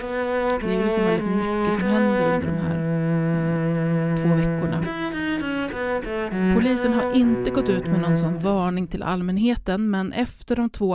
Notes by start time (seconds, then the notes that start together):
0.00 B3
0.61 A3
1.19 G#3
1.81 B3
2.42 E3
4.85 E4
5.12 D#4
5.40 C#4
5.72 B3
6.04 A3
6.31 F#3
6.62 B3
7.22 B2
7.83 E3